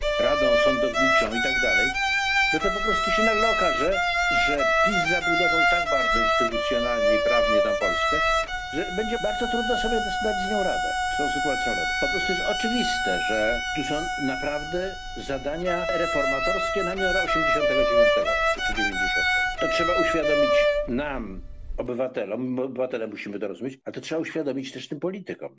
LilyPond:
\new Staff \with { instrumentName = "violin" } { \time 4/4 \tempo 4 = 92 d''4. e''8 fis''4 g''4 | e''2 f''4 e''8 f''16 g''16 | f''4 e''4 d''2 | e''4 fis''2.~ |
fis''1~ | fis''1 | e''2 fis''8 e''8 d''4 | e''8 fis''16 g''16 fis''4 e''4 d''4 | }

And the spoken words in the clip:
Radą Sądowniczą i tak dalej, no to po prostu się nagle okaże, że PiS zabudował tak bardzo instytucjonalnie i prawnie tą Polskę, że będzie bardzo trudno sobie dać z nią radę, z tą sytuacją radę. Po prostu jest oczywiste, że tu są naprawdę zadania reformatorskie na miarę 89 roku czy 90. To trzeba uświadomić nam, obywatelom, obywatele musimy to rozumieć, a to trzeba uświadomić też tym politykom.